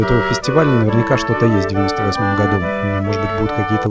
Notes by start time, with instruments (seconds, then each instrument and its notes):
0.00 bassoon F#3, clarinet G4, oboe A#4, flute E5
0.41 bassoon B3, clarinet F#4, oboe B4, flute D5
0.64 bassoon A3
0.85 bassoon G3, clarinet E4, oboe A4, flute C#5
1.07 bassoon A3
1.29 bassoon D3, clarinet F#4, flute D5
1.48 clarinet G4, flute E5
1.71 bassoon D4, clarinet A4, oboe D5, flute F#5
1.95 bassoon C#4
2.14 bassoon B3, clarinet D4, flute G5
2.36 bassoon A3, flute F#5
2.59 bassoon G3, clarinet B4, flute E5
3.02 bassoon A3, clarinet A4, oboe C#5
3.44 bassoon D3, oboe D5, flute F#5
3.70 bassoon E3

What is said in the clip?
этого фестиваля. Наверняка что-то есть в 98 году. Может быть, будут какие-то